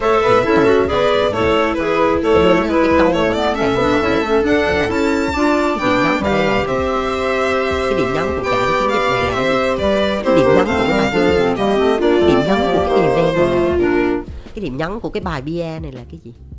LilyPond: <<
  \new Staff \with { instrumentName = "violin" } { \time 4/4 \tempo 4 = 135 e''2 d''4 cis''4 | b'4 cis''4 b'4 cis''8 d''8 | e''2 fis''4 a''4~ | a''4 g''4 f''4 e''4~ |
e''2. g''4 | f''4 e''4 d''4 c''4 | f''2 dis''4 d''4~ | d''4 c''2 ais'4 | }
  \new Staff \with { instrumentName = "viola" } { \time 4/4 cis''8 b'8 a'4 b'4 e'4~ | e'1 | a'1 | d''2 b'4 c''4~ |
c''2. d''4~ | d''4 c''4 b'4 g'4 | c''8 ais'8 a'4 g'4 f'4 | g'2 f'2 | }
  \new Staff \with { instrumentName = "clarinet" } { \time 4/4 a'4 e'8 fis'8 gis'4 a'4 | gis'4 a'4 e'4 a8 b8 | cis'8 d'8 e'8 cis'8 d'4 e'4 | f'4 d'4 g'2~ |
g'1~ | g'2. e'8 d'8 | c'4 d'8 c'8 ais8 c'8 d'8 c'8 | ais2 a4 d'4 | }
  \new Staff \with { instrumentName = "bassoon" } { \time 4/4 a8 b8 cis'4 b4 a4 | e4 a4 gis4 a4~ | a8 b8 cis'8 a8 d'4 cis'4 | d'4 b4 g4 c'4~ |
c'2. b4~ | b4 c'4 g4 c'8 ais8 | a8 g8 f4 g8 a8 ais8 a8 | g8 f8 dis4 f4 ais,4 | }
>>